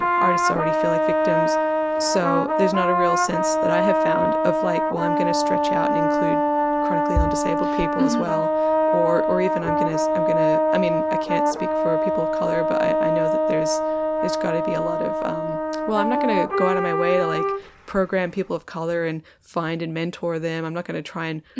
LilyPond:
\new Staff \with { instrumentName = "trombone" } { \time 4/4 \tempo 4 = 109 f'4 dis'2. | cis'8 dis'8 f'4 dis'2~ | dis'4 d'2.~ | d'2. dis'4~ |
dis'4. d'8 dis'2~ | dis'8 d'8 dis'2.~ | dis'1~ | dis'4 d'4 g'2 | }